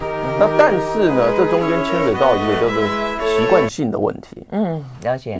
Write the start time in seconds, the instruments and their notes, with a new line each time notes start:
0.00 cello D#3, trombone D#4, viola G4, violin A#4
1.05 cello G#3, viola G#4, violin B4
1.60 cello C#4, trombone E4, violin C#5
1.88 viola A#4
2.12 cello B3, trombone F#4, viola B4, violin D#5
2.38 cello A3
2.64 cello G#3, trombone E4, violin E5
3.18 cello A3, viola A4, violin C#5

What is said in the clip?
哼，那但是呢，这中间牵扯到一个叫做。习惯性的问题，嗯，了解。